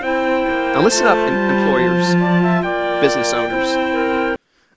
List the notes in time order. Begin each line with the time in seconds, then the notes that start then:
0.00 C4 E4 C5 G5
0.48 A#3
0.89 A3 F4 A5
1.31 G3
1.78 F3
2.19 D5
2.42 E5
2.62 A#3 D5 G5
3.49 C4 E4 C5
3.93 A#4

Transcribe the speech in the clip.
Now, listen up, employers, business owners,